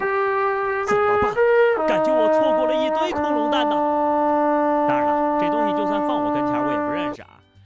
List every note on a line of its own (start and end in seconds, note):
0.00 0.87 G4
0.87 1.32 G#4
1.35 1.76 A#4
1.76 3.11 D#4
3.13 7.16 D4